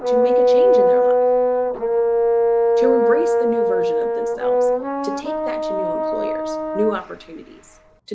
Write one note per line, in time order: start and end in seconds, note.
0.00 1.74 B3
1.78 4.38 A#3
4.38 4.81 B3
4.81 5.23 C#4
5.23 6.97 D#4